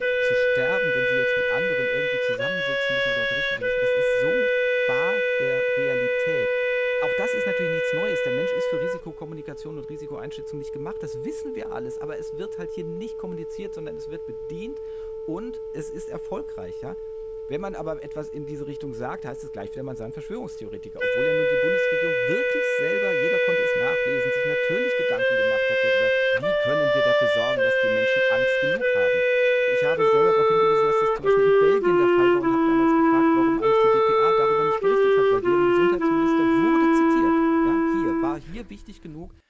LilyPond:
\new Staff \with { instrumentName = "clarinet" } { \time 4/4 \tempo 4 = 50 b'2 cis''4 b'4~ | b'2.~ b'8 a'8~ | a'1~ | a'1~ |
a'4. b'2~ b'8~ | b'4 c''4 d''4 c''4 | b'4 a'4 g'8 f'8 e'4 | a'4 g'8 f'8 e'2 | }